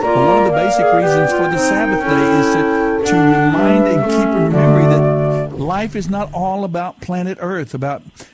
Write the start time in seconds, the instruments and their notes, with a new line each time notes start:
0.00 double bass A#3, clarinet F4, horn D5, flute A#5
0.50 clarinet A#4, flute F5
0.78 clarinet G#4
1.01 double bass B3, clarinet G4, flute G5
1.28 clarinet F4
1.52 double bass C4, clarinet D#4, horn C5
1.78 horn A#4
1.99 double bass C#4, clarinet E4, horn A4
3.02 clarinet D4, double bass D4, flute F#5
3.53 double bass G3, horn B4, flute E5
4.01 double bass A3, clarinet C#4, horn A4
4.30 horn G4
4.51 double bass D3, clarinet A3, horn F#4, flute D5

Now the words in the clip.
Well, one of the basic reasons for the Sabbath day is to to remind and keep in memory that life is not all about planet Earth, about